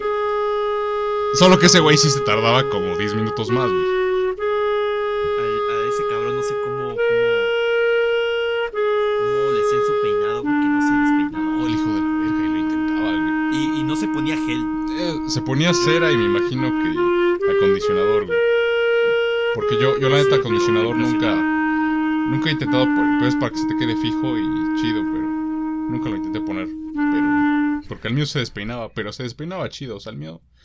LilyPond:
\new Staff \with { instrumentName = "clarinet" } { \time 4/4 \tempo 4 = 69 gis'1 | fis'4 gis'2. | ais'2 gis'2 | d'4 dis'2.~ |
dis'2 f'4 dis'8 f'8 | g'8 gis'8 ais'4. gis'8 g'8 f'8 | dis'2 d'4 dis'4~ | dis'2. d'4 | }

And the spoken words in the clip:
Solo que ese güey sí se tardaba como 10 minutos más, güey. Al- a ese cabrón no sé cómo, cómo, cómo le hacían su peinado, güey, que no se despeinaba. No, el hijo de la verga, y lo intentaba, güey. Y, y no se ponía gel. Eh, se ponía cera y me imagino que acondicionador, güey. Porque yo, yo la neta, sé, acondicionador nunca, nunca he intentado, pues para que se te quede fijo y chido, pero nunca lo intenté poner. Pero, porque el mío se despeinaba, pero se despeinaba chido, o sea, el mío